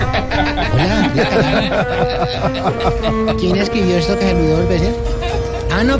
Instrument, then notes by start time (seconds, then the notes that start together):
double bass
0.00 C4
0.30 D4
0.61 D#4
0.89 D4
1.19 C4
1.80 B3
2.38 C4
2.71 A#3
3.00 A3
3.62 A#3